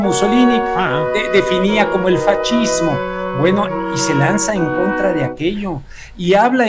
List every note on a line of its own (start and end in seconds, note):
0.00 0.83 A#3
0.00 3.70 F#4
0.00 0.84 C#5
0.00 0.83 F#5
0.83 1.66 B3
0.83 1.67 B4
0.83 1.66 D#5
1.66 2.07 E3
1.66 2.06 A#4
1.66 2.07 C#5
2.06 2.47 D#3
2.06 3.69 B4
2.06 2.89 D#5
2.47 2.88 E3
2.89 4.53 F#3
2.89 4.53 C#5
3.69 4.51 E4
3.69 4.51 A#4
4.51 5.37 B2
4.51 5.33 D#4
4.51 5.38 F#4
4.51 5.35 B4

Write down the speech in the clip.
Mussolini ah. definía como el fascismo. Bueno, y se lanza en contra de aquello y habla